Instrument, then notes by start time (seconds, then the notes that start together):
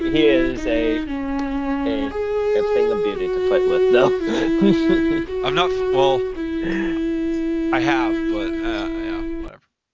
viola
0.00 E4
0.56 D#4
1.07 C#4
2.11 G#4
3.15 F#4
4.20 E4
5.27 F#4
6.35 E4